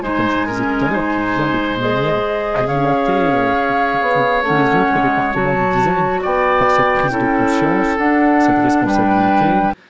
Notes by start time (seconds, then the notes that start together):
0.00 G#3 D#4 C5 G#5
0.46 C#4 A#4
0.90 D#4 C5
1.80 G#4 D#5
2.67 C#4 C#5 F5
4.01 B3
4.42 A3 C#4 F#5
4.91 G#3
5.33 F#3 F#4 A5
6.22 B3 D5 G5
7.09 C#4 E4 A4
7.97 D4 F#5
8.84 G3 B4 G5